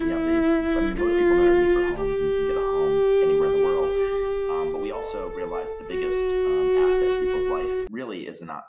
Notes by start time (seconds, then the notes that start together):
0.00 E4
0.97 F4
1.97 G4
4.92 A4
5.89 F#4